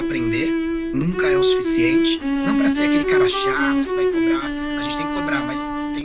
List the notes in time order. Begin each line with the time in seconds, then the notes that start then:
0.00 E4
1.12 F#4
1.63 E4
2.21 C#4
2.75 D4
3.03 F#4
3.32 G4
3.57 C#4
3.85 F#4
4.13 E4
4.40 D4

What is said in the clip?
aprender, nunca é o suficiente. Não para ser aquele cara chato que vai cobrar, a gente tem que cobrar, mas